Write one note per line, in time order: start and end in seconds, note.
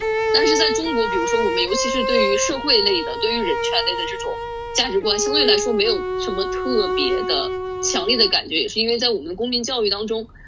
0.00 0.81 A4
0.84 1.67 A#4
1.68 2.52 C5
2.53 5.01 A#4
5.01 5.84 G#4
5.84 8.33 F#4